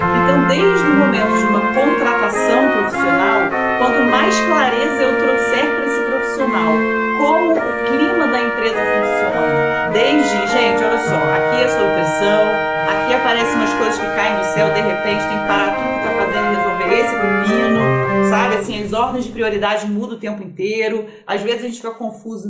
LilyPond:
<<
  \new Staff \with { instrumentName = "trumpet" } { \time 4/4 \tempo 4 = 103 c''2. cis''4 | dis''4 f''4 dis''2 | d''2. c''4~ | c''4 d''2 dis''8 f''8 |
fis''4 f''4. fis''4. | g''2. gis''4 | g''1 | f''2 dis''4 d''4 | }
  \new Staff \with { instrumentName = "trumpet" } { \time 4/4 a'4 ais'4 c''4. ais'8 | gis'8 fis'8 f'8 g'8 a'8 ais'8 c''4 | ais'2. c''4~ | c''4 ais'2 gis'4 |
ais'4 b'4 ais'2~ | ais'1~ | ais'2. c''4~ | c''4 d''4. c''4 b'8 | }
  \new Staff \with { instrumentName = "trombone" } { \time 4/4 f'4 g'4 f'2 | dis'4 cis'4 fis'4 f'4~ | f'1~ | f'2. dis'4~ |
dis'2 d'4 dis'4~ | dis'2. f'4 | dis'1 | f'4 ais'8 gis'8 g'2 | }
  \new Staff \with { instrumentName = "double bass" } { \time 4/4 f4. g8 a4 ais4 | c'4 cis'4 c'8 ais8 a4 | ais2. a4~ | a4 ais2 b4 |
ais4 gis4 ais4 dis4~ | dis2 dis'4 d'4 | dis'4 dis4 dis'8 d'8 c'8 ais8 | gis4 ais8 g8 c'8 c8 g4 | }
>>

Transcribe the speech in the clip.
Então, desde o momento de uma contratação profissional, quanto mais clareza eu trouxer para esse profissional, como o clima da empresa funciona. Desde, gente, olha só, aqui é sob pressão, aqui aparecem umas coisas que caem do céu, de repente tem que parar tudo que está fazendo e resolver esse pepino, sabe? Assim, as ordens de prioridade mudam o tempo inteiro, às vezes a gente fica confuso